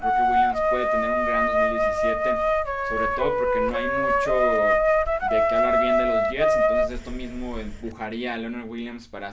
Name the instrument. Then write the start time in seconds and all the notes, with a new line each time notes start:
flute
0.00 F#5
0.53 D#5
2.65 C#5
3.17 B4
3.72 C#5
4.25 D#5
5.05 E5
5.19 F#5
5.28 E5
6.37 D#5